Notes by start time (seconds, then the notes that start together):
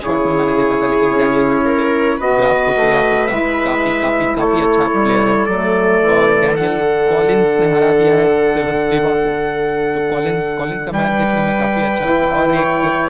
0.00 C#3 E4 G#4 C#5
1.09 C#4
1.64 A#4
2.17 B3 F#4 B4 D#5
2.75 A3
3.27 G#3 E4 E5
4.35 A3 A4 C#5
4.93 G3
5.45 F#3 A3 D5
6.02 E3
6.56 D3 D4 F#5
10.91 G3 B4 G5
12.00 E3 E4
12.55 C#5